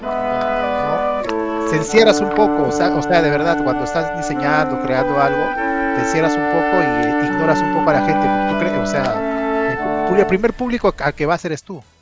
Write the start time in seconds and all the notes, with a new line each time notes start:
0.00 G#3 B3 B4 E5
0.61 D5
1.23 A3 E4 A4 C#5
1.86 D3 D4 F#5
3.72 D4
4.34 C4
4.94 B3 B4 G5
5.55 C#4 E4 A4
6.19 D4 F#5
7.28 F#3 A5
7.89 G3 B4 G5
8.51 E5
9.10 A3 C#4 A4
9.74 D3 A3 F#5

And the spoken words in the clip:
De todas maneras. ¿no? Este, Se encierras un poco, o sea, o sea, de verdad, cuando estás diseñando, creando algo, te encierras un poco y eh, ignoras un poco a la gente, porque tú crees, o sea, el, primer público al que vas eres tú,